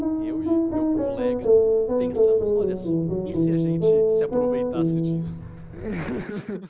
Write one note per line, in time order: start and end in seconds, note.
0.00 0.46 D#4
0.46 0.69 E4
0.71 0.95 D#4
0.97 1.17 C#4
1.17 1.41 B3
1.44 1.88 A3
1.88 2.11 B3
2.15 2.39 A3
2.40 2.61 G#3
2.61 2.84 F#3
2.84 3.08 E3
3.09 3.32 F#3
3.33 3.80 E3
3.80 4.28 A3
4.31 4.74 B3
4.74 5.21 E3